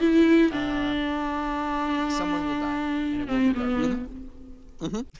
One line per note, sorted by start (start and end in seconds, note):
0.00 0.51 E4
0.52 3.27 D4
3.27 3.52 C4
3.54 4.05 B3